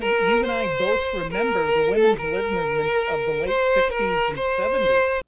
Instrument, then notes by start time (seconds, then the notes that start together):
violin
0.00 A#4
0.43 C5
1.30 A#4
1.94 A4
2.17 A#4
3.46 C5
3.90 A#4
4.36 C5